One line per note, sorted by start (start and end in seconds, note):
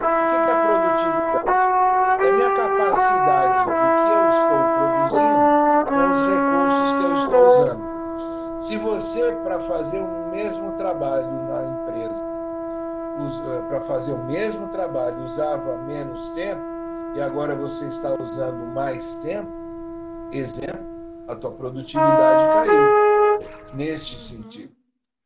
0.01 1.46 E4
1.46 2.19 F#4
2.19 2.92 G4
2.94 3.67 F#4
3.67 5.12 E4
5.12 5.85 D4
5.86 7.29 C#4
7.29 7.66 B3
7.67 21.94 E4
21.94 22.67 D#4
22.67 23.40 G#4